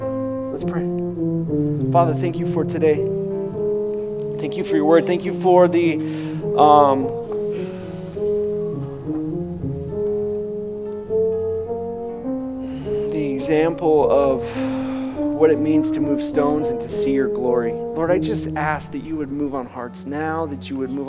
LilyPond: \new Staff \with { instrumentName = "tuba" } { \time 4/4 \tempo 4 = 103 c'4 f4 e8 d8 c4 | f4 g4 gis2 | g4 f4 dis4 gis4 | ais8 gis8 fis4 gis4 cis8 dis8 |
f8 cis8 gis2 a4 | ais4 c'4 gis4 cis'4 | ais4 c'4 d'4 dis'8 d'8 | c'8 ais8 gis4 ais4 dis4 | }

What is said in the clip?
Let's pray. Father, thank you for today. Thank you for your word. Thank you for the um, the example of what it means to move stones and to see your glory. Lord, I just ask that you would move on hearts now, that you would move